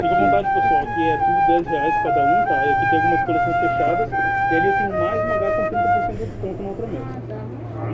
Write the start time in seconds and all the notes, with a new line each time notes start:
0.00 F5
0.42 G5
0.84 G#5
1.19 G5
1.65 G#5
2.06 F5
2.45 G5
3.26 F5
4.11 G5
4.89 D#5
5.71 F5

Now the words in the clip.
Fica à vontade, pessoal. Aqui é tudo 10 reais cada um, tá? E aqui tem algumas coleções fechadas. E ali eu tenho mais mangá com 30% de desconto na outra mesa.